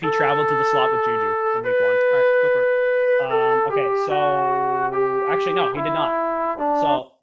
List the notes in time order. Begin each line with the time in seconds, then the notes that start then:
0.03 A4
1.64 B4
3.29 A4
3.69 G4
4.10 F#4
4.92 G4
5.76 E4
6.58 D4